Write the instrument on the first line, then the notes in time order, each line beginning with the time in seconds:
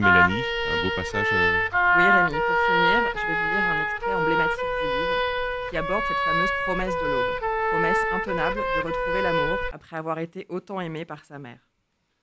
oboe
0.01 F4
0.28 A#4
1.12 A4
1.72 F4
2.32 A#4
3.14 G#4
4.01 A#4
4.57 B4
5.74 C#5
6.85 B4
7.41 A4
8.27 B4
8.55 C5
8.86 B4